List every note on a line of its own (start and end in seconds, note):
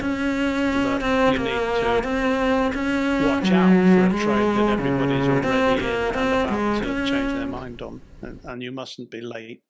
0.00 1.00 C#4
1.00 1.34 C4
1.36 2.03 A#3
2.03 2.71 C4
2.74 3.42 C#4
3.42 4.10 F#3
4.10 4.78 G#3
4.78 5.43 C#3
5.43 5.77 C4
5.80 6.14 A#3
6.14 6.48 C4
6.49 6.83 G#3
6.83 7.51 C#4